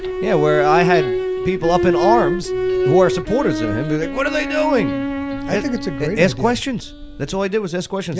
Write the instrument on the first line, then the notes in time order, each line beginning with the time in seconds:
viola
0.00 F#4
1.60 F4
2.44 F#4
3.25 D#4
3.99 C#4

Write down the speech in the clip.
yeah. Where I had people up in arms who are supporters of him. Be like, "What are they doing?" I think it's a great Ask idea. questions. That's all I did was ask questions.